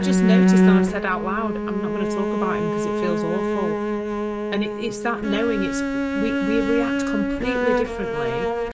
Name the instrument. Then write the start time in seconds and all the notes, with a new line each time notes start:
cello
0.00 F#3
0.88 G#3
5.23 C#4
7.42 B3
7.85 A#3